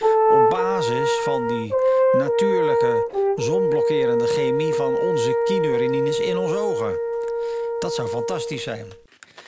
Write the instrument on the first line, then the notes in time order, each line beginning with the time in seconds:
horn
0.01 A4
0.55 A#4
1.70 C5
2.24 A#4
3.13 G4
3.37 A#4